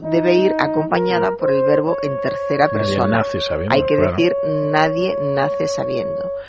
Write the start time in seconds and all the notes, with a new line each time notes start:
0.02 D#4
0.91 A#4
1.40 C5
1.84 C#5
3.69 C5
4.16 C#5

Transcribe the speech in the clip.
debe ir acompañada por el verbo en tercera Nadie persona. nace sabiendo, Hay que claro. decir nadie nace sabiendo.